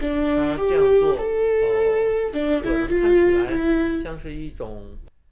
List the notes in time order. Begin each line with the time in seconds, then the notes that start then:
0.00 D4
0.57 G4
1.17 A4
2.33 D4
2.64 E4
2.89 F4
3.48 E4